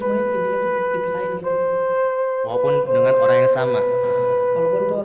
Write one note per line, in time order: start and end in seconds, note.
0.00 1.43 B4
1.43 2.50 C5
2.50 2.86 B4
2.86 3.57 C5
3.57 5.00 B4